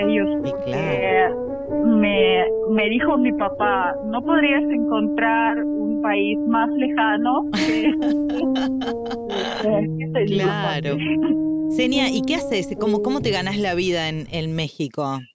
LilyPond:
\new Staff \with { instrumentName = "tuba" } { \time 4/4 \tempo 4 = 141 d'4 cis'4 b8 a8 b8 cis'8 | d'4 a2 d'4 | cis'8 b8 cis'4 d'2~ | d'1~ |
d'4.~ d'16 dis'4 d'4 c'16~ | c'8. ais2 dis4~ dis16~ | dis2 dis'2 | c'4 cis'4 gis4 cis4 | }